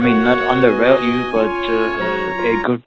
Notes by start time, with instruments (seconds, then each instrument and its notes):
0.00 tuba A#3, clarinet F#4, oboe C#5, trumpet F#5
0.67 tuba B3, oboe D#5, trumpet G#5
1.32 tuba C#4, clarinet F4, oboe C#5
1.99 tuba F#3, clarinet F#4, trumpet A#5
2.34 clarinet F4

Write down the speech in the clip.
mean not undervalued but uh, a good